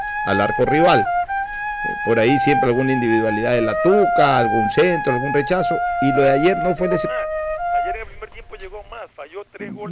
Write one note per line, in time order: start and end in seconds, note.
0.00 0.61 G#5
0.65 1.04 G5
1.04 1.25 F5
1.27 1.43 G5
1.43 2.25 G#5
2.26 2.67 G5
2.69 3.51 G#5
3.52 3.90 D#5
3.90 4.29 F5
4.29 4.70 G5
4.71 5.52 G#5
5.56 6.76 F5
6.76 7.57 D#5
7.57 7.97 F5